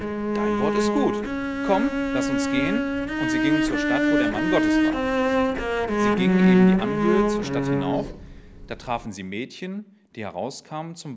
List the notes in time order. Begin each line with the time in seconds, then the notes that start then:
0.00 G#3
1.25 C#4
3.08 D#4
3.70 D4
4.34 D#4
4.93 C4
5.58 A#3
5.88 G#3
6.17 F#3
6.80 G#3
7.42 C#3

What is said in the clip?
Dein Wort ist gut, komm, lass uns gehen. Und sie gingen zur Stadt, wo der Mann Gottes war. Sie gingen eben die Anhöhe zur Stadt hinauf. Da trafen sie Mädchen, die herauskamen,